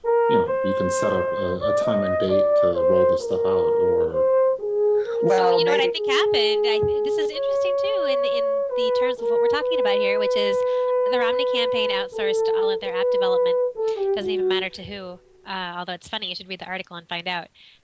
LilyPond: \new Staff \with { instrumentName = "horn" } { \time 4/4 \tempo 4 = 131 ais'4 c''2~ c''8 d''8 | dis''4 d''4 c''4 ais'4~ | ais'4 c''4 gis'4 ais'4~ | ais'4 gis'2. |
cis''2. b'4 | ais'4 b'2.~ | b'2~ b'8 a'4. | b'2 a'8 g'8 fis'4 | }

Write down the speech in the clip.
you know, you can set up a, a time and date to roll this stuff out, or Well, so, you know what I think happened. I, this is interesting too in in the terms of what we're talking about here, which is the Romney campaign outsourced all of their app development. Doesn't even matter to who. Uh, although it's funny, you should read the article and find out.